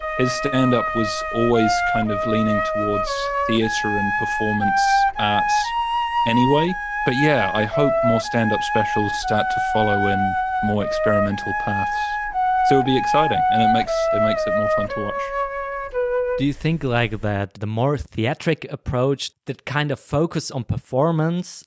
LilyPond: \new Staff \with { instrumentName = "flute" } { \time 4/4 \tempo 4 = 117 dis''2. f''4 | dis''2 cis''4 gis''4~ | gis''4 g''4 gis''4 ais''4~ | ais''4 gis''2 e''4 |
gis''2 fis''2~ | fis''4 dis''4 gis''2 | fis''4 gis''4 fis''4 e''4 | dis''4 cis''2 b'4 | }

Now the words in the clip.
his stand up was always kind of leaning towards theater and performance art anyway. But yeah, I hope more stand up specials start to follow in more experimental paths. So it would be exciting and it makes it makes it more fun to watch. Do you think like that the more theatric approach, that kind of focus on performance